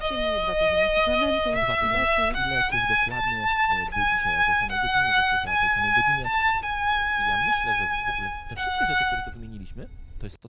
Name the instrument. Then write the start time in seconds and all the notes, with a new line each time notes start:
violin
0.00 D#5
1.55 E5
2.34 F#5
2.71 G#5
3.10 A5
3.91 G#5
4.69 F#5
5.46 G#5
6.24 A5
6.62 G#5
8.55 F#5